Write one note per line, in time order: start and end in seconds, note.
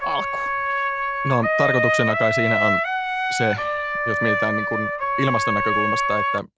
0.00 1.42 C#5
1.42 2.13 D#5
2.13 2.84 E5
2.84 3.56 F#5
3.56 4.99 D5
4.99 6.38 C#5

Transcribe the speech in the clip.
alkuun. No tarkoituksena kai siinä on se, jos mietitään niin kuin ilmaston näkökulmasta, että